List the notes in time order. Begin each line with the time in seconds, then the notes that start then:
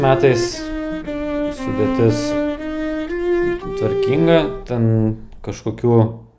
0.00 F4
0.52 D#4
1.05 D4
1.56 C4
2.07 D4
2.58 D#4
3.08 F4
3.60 G4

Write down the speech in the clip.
metais. Sudėtis tvarkinga, ten kažkokių